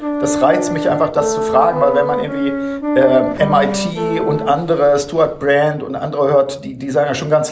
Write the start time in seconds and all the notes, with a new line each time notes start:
0.00 D4
1.14 A3
1.69 B3
2.25 C#4
2.80 D4
3.38 G3
3.94 A3